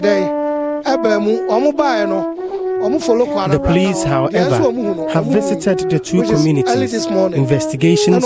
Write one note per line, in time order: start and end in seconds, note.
0.00 0.85 D4
0.85 1.27 E4
1.27 1.70 F#4
1.74 2.37 E4
2.37 2.48 F#4
2.49 2.58 G4
2.58 3.00 F#4
3.00 3.21 E4
3.24 3.46 D4
3.47 3.90 C#4
3.90 4.32 E4
4.32 4.76 F#4
4.76 4.96 E4
4.96 5.17 D#4
5.19 5.60 C#4
5.60 6.03 F#4
6.06 6.49 E4
6.49 6.90 F#4
6.90 7.33 E4
7.34 7.77 D#4
7.78 8.19 G#4